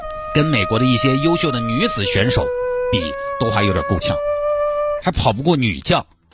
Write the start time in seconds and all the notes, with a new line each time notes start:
0.00 D#5
2.02 B4
3.00 C#5
4.00 D5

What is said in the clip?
跟美国的一些优秀的女子选手比都还有点够呛，还跑不过女将。